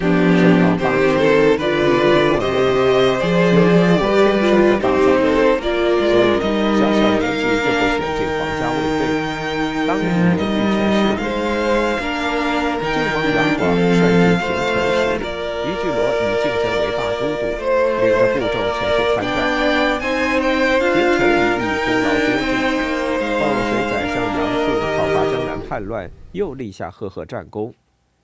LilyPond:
<<
  \new Staff \with { instrumentName = "violin" } { \time 4/4 \tempo 4 = 75 g'4 c''4 d''4 dis''4 | d''2 c''4 d''4 | dis''4 f''4 g''2~ | g''4 dis''4 f''2 |
g''4 f''2 d''4~ | d''2 c''4 d''4 | g''4 gis''8 g''8 f''4 g''4~ | g''4 f''4. dis''4. | }
  \new Staff \with { instrumentName = "violin" } { \time 4/4 d'4 g'8 a'8 b'4 c''4~ | c''4 b'4 g'8 a'8 ais'4~ | ais'1~ | ais'2 c''4 ais'4~ |
ais'4 a'4 c''4 ais'4~ | ais'2 c''4 ais'4 | d''4 c''4. ais'4. | c''2 ais'2 | }
  \new Staff \with { instrumentName = "viola" } { \time 4/4 b4 c'4 f'4 g'4 | gis'4 g'8 f'8 dis'4 f'4 | dis'4. d'8 dis'2~ | dis'2. d'4 |
dis'8 d'8 c'4 f'2~ | f'1 | d'4 dis'4 f'4 dis'4~ | dis'2 d'4 g'4 | }
  \new Staff \with { instrumentName = "cello" } { \time 4/4 f4 dis4 d4 c4 | f4 g4 c'4 ais8 gis8 | g4 ais4 dis2~ | dis8 f8 g4 gis4 ais4 |
dis4 f4 a4 ais4~ | ais2 a4 ais4 | b4 c'4 d'4 dis'8 d'8 | c'8 ais8 gis4 ais4 dis4 | }
>>